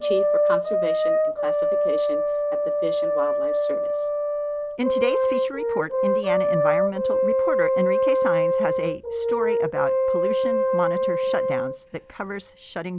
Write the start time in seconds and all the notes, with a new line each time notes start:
0.00 D5
0.64 D#5
1.36 D5
4.82 C5
5.54 A#4
5.90 C5
6.23 D5
6.93 C5
9.03 A#4
9.72 C5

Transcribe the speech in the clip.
Chief for Conservation and Classification at the Fish and Wildlife Service. In today's feature report, Indiana environmental reporter Enrique Saenz has a story about pollution monitor shutdowns that covers shutting